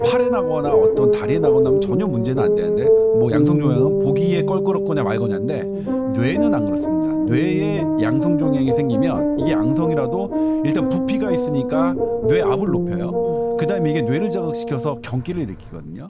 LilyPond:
\new Staff \with { instrumentName = "tuba" } { \time 4/4 \tempo 4 = 128 b4. a8 gis4 a8 g8 | fis4 gis4 a4 d4 | g1~ | g8 c'4 d'4 dis'4 dis8~ |
dis8 dis'4 d'8 c'8 ais8 c'8 d'8 | dis'4 ais4 dis'4 c'4 | b4 c'8 ais8 a8 g8 f4 | ais1 | }